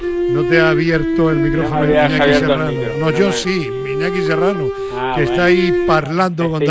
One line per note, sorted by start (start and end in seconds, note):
0.00 0.86 F4
0.86 1.72 E4
1.72 2.57 C4
2.57 3.43 A#4
3.44 5.14 G4
5.14 6.00 F4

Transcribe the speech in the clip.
no te ha abierto el micrófono habías Iñaki Serrano. micro, no, no yo me- sí, Iñaki Serrano, Ah, que está ahí parlando con Este